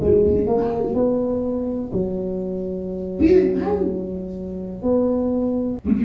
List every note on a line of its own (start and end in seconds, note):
0.00 0.46 G#3
0.46 0.94 A#3
0.94 1.90 B3
1.92 4.82 F#3
4.82 5.78 B3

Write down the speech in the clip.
pero piden mal. Piden mal. Porque